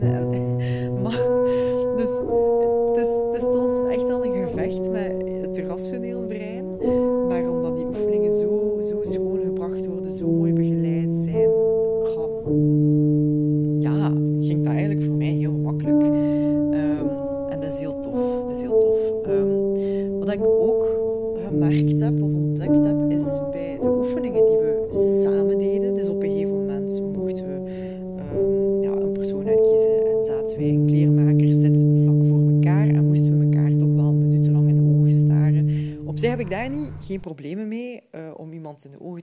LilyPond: \new Staff \with { instrumentName = "tuba" } { \time 4/4 \tempo 4 = 53 b,4 b4 ais4 b4 | fis2 b4 gis4 | fis4 e4 a4 d4~ | d2 d'4 cis'4 |
b8 a8 g4 a4 d4 | d'8 cis'8 b8 a8 g2 | fis4 g4 a4 d4~ | d1 | }